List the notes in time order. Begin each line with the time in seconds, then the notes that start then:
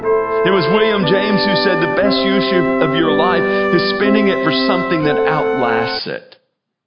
0.00 A3 E4 A4 C5
0.98 B3 D4 G4 D5
2.00 C4 E5
3.02 G3 B3 D5
4.00 C4 E5
5.00 A3 A4 F#5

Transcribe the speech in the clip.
It was William James who said the best use of your life is spending it for something that outlasts it.